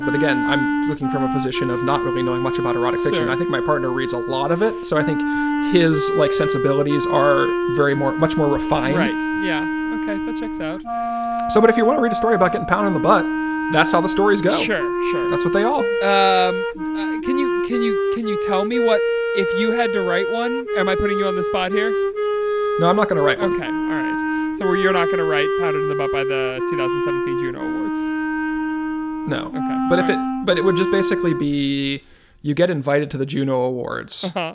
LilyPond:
\new Staff \with { instrumentName = "clarinet" } { \time 4/4 \tempo 4 = 61 d'4 c'8 f'2~ f'8~ | f'4 d'4 g'4 f'4 | dis'2. ais4~ | ais4 dis'2 f'4 |
ais'4 dis'8 f'8 g'8 gis'8 ais'4~ | ais'4 gis'4 g'8 gis'4 g'16 f'16 | dis'4 g'2 f'4 | dis'2 c'4 f'4 | }